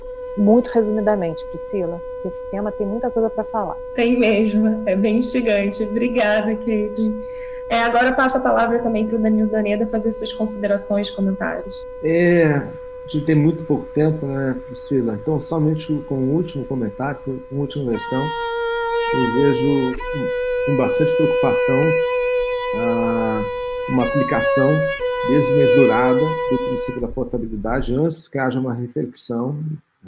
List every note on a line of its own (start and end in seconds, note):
0.00 17.94 B4
17.94 19.94 A#4
19.98 23.98 B4
24.00 24.99 C#5
24.99 26.99 B4